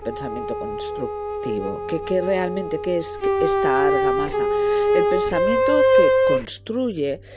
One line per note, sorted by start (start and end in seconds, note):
0.00 3.20 G#4
3.20 4.27 G4
4.32 5.32 G#4
5.32 6.39 C5